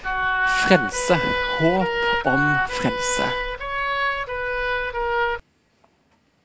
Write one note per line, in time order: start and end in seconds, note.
0.03 0.92 F#4
0.92 1.79 B4
1.79 2.24 A#4
2.24 2.68 F#4
2.68 3.57 B4
3.59 4.26 C#5
4.27 4.93 B4
4.93 5.37 A#4